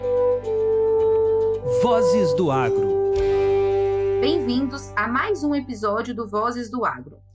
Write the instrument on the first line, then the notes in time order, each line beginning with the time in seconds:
horn
0.00 B4
0.43 A4
1.62 B4
2.50 G4